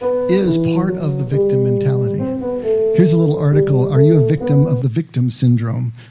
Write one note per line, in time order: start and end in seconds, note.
0.01 0.44 B3
0.46 0.87 E3
0.87 1.30 F#3
1.32 2.19 G3
2.19 2.41 C4
2.41 2.63 B3
2.63 3.50 A3
3.52 3.93 G3
3.93 4.37 A3
4.40 4.82 B3